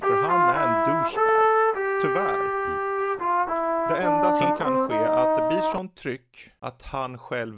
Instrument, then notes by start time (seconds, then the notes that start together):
trombone
0.02 G4
0.29 F4
0.55 E4
1.16 A4
1.74 G4
3.19 F4
3.47 E4
4.01 D4
4.63 C4
4.89 D#4